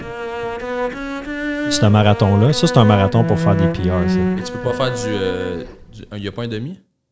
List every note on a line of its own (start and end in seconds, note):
0.00 0.60 A#3
0.60 0.91 B3
0.93 1.24 C#4
1.25 1.87 D4
1.87 2.50 A#3
2.50 3.12 B3
3.13 3.76 E3
3.76 4.38 F#3
4.39 5.64 B3